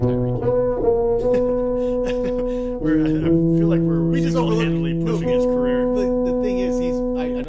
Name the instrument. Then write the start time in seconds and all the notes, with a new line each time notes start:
tuba
0.00 B2
0.41 B3
0.82 A#3
1.21 B3
2.80 D#3
3.22 E3
5.22 B3